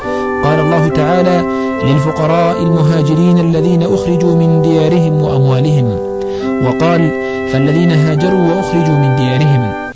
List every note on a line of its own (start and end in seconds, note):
0.00 0.89 B3
0.00 0.89 D4
0.00 1.74 G4
0.00 0.89 D5
0.89 1.76 C4
0.89 3.54 C4
0.89 2.64 E5
1.74 2.64 A3
1.74 3.51 A4
2.64 3.53 F3
2.64 6.39 D5
3.54 6.41 G3
3.54 6.41 B3
3.54 9.92 G4
6.39 8.17 C4
6.39 8.15 C4
6.39 8.16 E5
8.15 9.92 B3
8.15 9.91 D4
8.15 9.92 G5